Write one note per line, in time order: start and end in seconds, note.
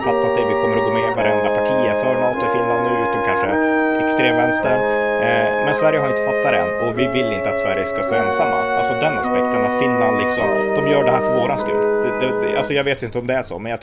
0.00 1.18 A#3
0.00 1.16 G4
0.00 1.15 C#5
0.00 1.15 A#5
1.15 2.33 G#3
1.15 2.32 D#4
1.15 2.30 C5
1.15 3.48 G#5
2.32 3.44 C#4
2.32 3.48 F4
2.32 4.59 A#4
3.44 4.59 D#4
3.50 5.80 D#4
3.50 4.63 G5
4.59 6.93 G#3
4.59 6.90 C5
4.59 5.78 G#5
5.78 8.07 G#4
5.78 6.94 D#5
6.94 8.09 C#4
6.94 9.22 C#5
6.94 8.11 E5
8.07 9.22 A#3
8.07 10.37 F#4
8.07 9.24 F#5
9.22 10.38 B3
9.22 10.38 B4
9.22 11.54 D#5
10.39 11.55 G3
10.39 12.71 D#4
10.39 11.54 A#4
11.55 12.74 G#3
11.55 12.70 G#4
11.55 12.74 B4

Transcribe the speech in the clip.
fattat det. Vi kommer att gå med. Varenda parti är för NATO i Finland nu, utom kanske extremvänstern. Eh, men Sverige har inte fattat det än och vi vill inte att Sverige ska stå ensamma. Alltså den aspekten att Finland liksom, ja. de gör det här för våran skull. Det, det, alltså jag vet inte om det är så, men jag